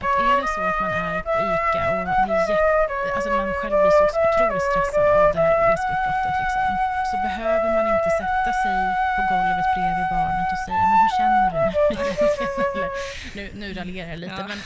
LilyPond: \new Staff \with { instrumentName = "flute" } { \time 4/4 \tempo 4 = 146 cis''4 dis''2 e''4~ | e''4 fis''8 e''8 dis''4 cis''4~ | cis''4 d''4 e''4 cis''4 | d''4 e''4 fis''2~ |
fis''2 e''2 | fis''1~ | fis''2 a''4 fis''4 | e''8 d''8 cis''8 d''8 cis''2 | }